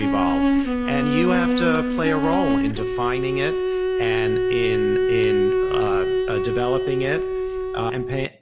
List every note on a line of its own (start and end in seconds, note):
0.00 0.65 C#4
0.65 2.02 B3
2.02 2.71 C#4
2.76 8.25 F#4